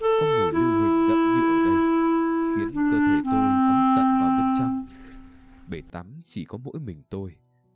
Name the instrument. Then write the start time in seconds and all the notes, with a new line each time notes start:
clarinet
0.00 A4
0.52 E4
2.72 D4
3.22 C4